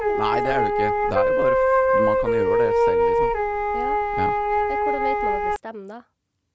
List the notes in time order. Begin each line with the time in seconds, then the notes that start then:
0.00 G#4
1.14 C5
2.24 A#4
3.34 G#4